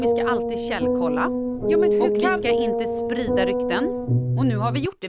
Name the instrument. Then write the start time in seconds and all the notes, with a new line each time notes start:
tuba
0.00 A#3
0.80 B3
1.61 G#3
2.45 A#3
3.27 B3
4.08 B2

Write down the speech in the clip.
Vi ska alltid källkolla. Ja, men hur Och kan... vi ska inte sprida rykten. Och nu har vi gjort det.